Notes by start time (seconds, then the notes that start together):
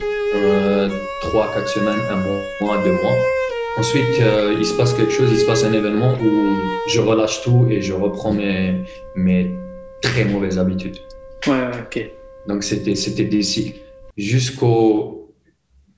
0.00 G#4
0.89 C#5
2.65 C5
3.50 A#4
4.40 G#4
6.19 A#4
7.05 C5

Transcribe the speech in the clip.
trois, quatre semaines, un mois, deux mois. Ensuite, euh, il se passe quelque chose, il se passe un événement où je relâche tout et je reprends mes, mes très mauvaises habitudes. Ouais, ok. Donc, c'était, c'était des cycles. Jusqu'au.